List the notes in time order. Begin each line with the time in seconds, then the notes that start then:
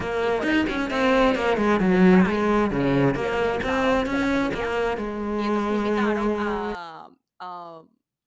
0.00 A#3
0.43 D#4
0.69 C#4
0.90 C4
1.35 A#3
1.57 G#3
1.80 F#3
2.26 G#3
2.70 C#3
3.14 A#3
3.63 C4
4.05 C#4
4.54 A#3
4.97 G#3